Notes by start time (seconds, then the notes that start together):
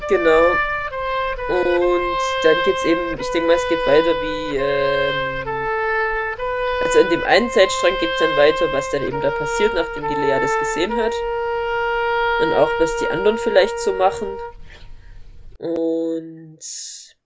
0.00 D5
0.90 C5
1.37 B4
1.80 C5
3.17 B4
4.57 C5
5.45 A4
6.38 B4
7.29 C5
9.11 A#4
10.01 A4
10.89 A#4